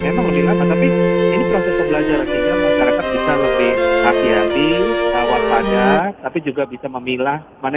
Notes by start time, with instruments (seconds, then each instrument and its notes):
0.00 cello F3, viola F4, violin A4 C5
1.50 cello F4
1.87 cello D#4
2.26 cello D4, violin B4 D5
2.99 cello C4, viola G4, violin C5 D#5
3.36 cello A#3
3.74 cello A3, viola F4, violin F5
4.12 violin D#5
4.49 cello A#3, violin A#4 D5
5.24 cello A3, viola G4
5.62 cello G3, violin D#5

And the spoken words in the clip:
Memang lebih lama, tapi ini proses pembelajaran sehingga masyarakat bisa lebih hati-hati, uh, waspada, tapi juga bisa memilah mana